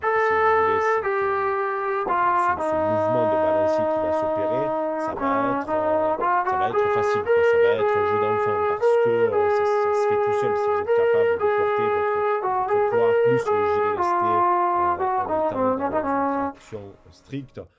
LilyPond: \new Staff \with { instrumentName = "trombone" } { \time 4/4 \tempo 4 = 116 a'2 g'2 | f'4 dis'2.~ | dis'2 cis'4 dis'4 | f'8 fis'8 gis'4 ais'4 gis'4~ |
gis'4 ais'4 gis'2~ | gis'4 ais'4 gis'2 | fis'8 gis'8 ais'4 gis'4 f'4~ | f'4 fis'8 dis'8 c'8 cis'16 dis'16 cis'4 | }